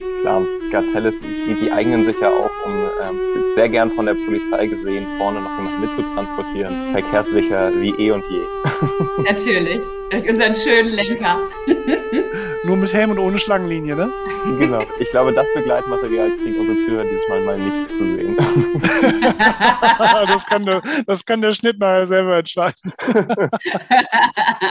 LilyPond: \new Staff \with { instrumentName = "viola" } { \time 4/4 \tempo 4 = 99 fis'4 e'4 dis'4 e'8 fis'8 | gis'4 fis'4 e'2 | d'2. c'8 d'8 | e'8 f'8 g'2.~ |
g'4 a'4 ais'8 g'8 a'4~ | a'2. g'4~ | g'8 a'16 ais'16 a'4 g'8 f'8 e'4 | a'4 d'8 e'8 f'4 e'4 | }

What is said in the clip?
Klar. Gazelles, die, die eignen sich ja auch, um ähm, sehr gern von der Polizei gesehen, vorne noch jemanden mitzutransportieren. Verkehrssicher wie eh und je. Natürlich, durch unseren schönen Lenker. Nur mit Helm und ohne Schlangenlinie, ne? Genau. Ich glaube, das Begleitmaterial kriegen unsere Zuhörer dieses Mal mal nichts zu sehen. das, kann der, das kann der Schnitt nachher selber entscheiden.